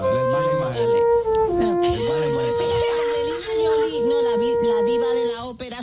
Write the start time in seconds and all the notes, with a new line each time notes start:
0.00 C5
0.75 A#4
1.24 A4
1.48 F4
1.96 A#4
3.44 A4
3.91 A#4